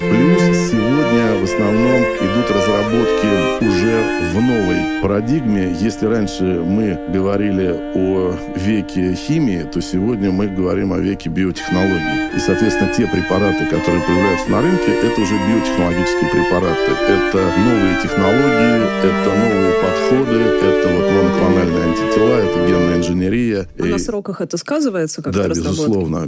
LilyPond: <<
  \new Staff \with { instrumentName = "violin" } { \time 4/4 \tempo 4 = 83 c''4 d''4 c''4 d''4 | dis''4 gis''4 g''4 f''4~ | f''1~ | f''1 |
g''4 gis''4 g''4 a''4 | ais''2 a''4 g''4 | a''8 g''8 f''4 e''2 | d''2 cis''4 d''4 | }
  \new Staff \with { instrumentName = "violin" } { \time 4/4 a'4 ais'4 c''4. ais'8 | a'8 g'8 f'4 ais'2~ | ais'1~ | ais'1~ |
ais'2. c''4 | ais'4 c''2 d''4 | e''4 d''2 cis''4 | a'4 ais'4 a'2 | }
  \new Staff \with { instrumentName = "viola" } { \time 4/4 f'1 | dis'4 f'4 dis'4 d'4~ | d'1~ | d'1 |
dis'4 f'4 dis'2 | f'4 c'4 f'4 g'8 f'8 | e'4 a'4 ais'4 a'8 g'8 | fis'4 g'8 f'8 e'4 f'4 | }
  \new Staff \with { instrumentName = "cello" } { \time 4/4 f4 ais4 a4 ais4 | c'4 d'4 dis'4 ais4~ | ais1~ | ais1 |
dis'4 d'4 dis'4 c'4 | d'4 e'4 f'4 e'8 d'8 | cis'4 d'4 g4 a4 | d'4 g4 a4 d4 | }
>>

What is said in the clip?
Плюс сегодня в основном идут разработки уже в новой парадигме. Если раньше мы говорили о веке химии, то сегодня мы говорим о веке биотехнологий. И, соответственно, те препараты, которые появляются на рынке, это уже биотехнологические препараты. Это новые технологии, это новые подходы, это вот моноклональные антитела, это генная инженерия. А и... на сроках это сказывается как Да, безусловно.